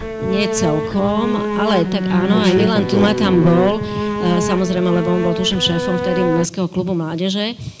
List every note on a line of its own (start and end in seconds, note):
0.00 0.91 A3
0.92 1.84 G#3
1.84 2.76 F#3
2.77 3.70 B2
3.70 4.59 G#3
4.59 5.51 A3
5.54 6.45 B3